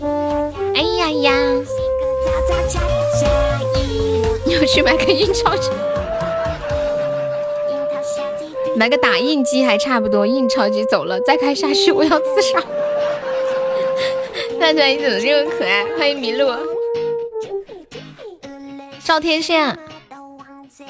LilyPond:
\new Staff \with { instrumentName = "horn" } { \time 4/4 \tempo 4 = 109 d'4 g'8 a'8 b'4 c''4~ | c''4 d''4. c''8 a'4 | c''4. ais'8 c''8 d''8 e''4 | d''2.~ d''8 c''8 |
b'4 d''4 c''2 | b'4 g'4 c''4 d''4 | c''2 ais'2~ | ais'4. a'8 ais'4. a'16 g'16 | }